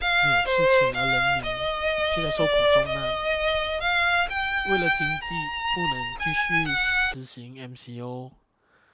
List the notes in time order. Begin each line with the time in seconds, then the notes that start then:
0.01 F5
0.45 C5
0.94 F5
1.43 D#5
2.37 D5
2.85 D#5
3.80 F5
4.29 G5
5.21 A#5
6.19 G#5
6.65 F#5